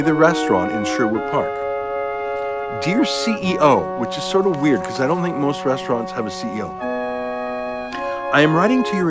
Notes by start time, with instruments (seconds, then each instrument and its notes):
0.00 tuba D#4, trombone F#4, horn A#4, trumpet F#5
0.60 horn C5
1.13 tuba C#4, trombone G#4, horn C#5, trumpet F5
3.39 tuba F#3, trombone F#4, trumpet A#5
6.78 tuba B3, horn D#5, trumpet G#5
7.91 tuba C#4, trombone F4, horn C#5
8.48 horn G#4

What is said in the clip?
the restaurant in Sherwood Park. Dear CEO, which is sort of weird because I don't think most restaurants have a CEO. I am writing to your